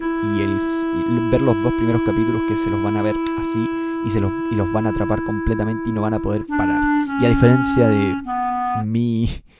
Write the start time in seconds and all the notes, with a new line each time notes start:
0.00 E4
6.48 D4
7.05 C#4
8.24 B3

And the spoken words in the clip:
y, el, ver los dos primeros capítulos que se los van a ver así y, se los, y los van a atrapar completamente y no van a poder parar. Y a diferencia de mi